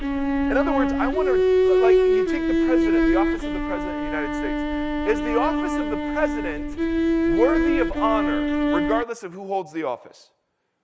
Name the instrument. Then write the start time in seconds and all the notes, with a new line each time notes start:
viola
0.00 C#4
1.13 F#4
2.26 E4
3.40 D4
6.77 E4
7.95 D4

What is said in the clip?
In other words, I want to, like, you take the president, the office of the president of the United States. Is the office of the president worthy of honor, regardless of who holds the office?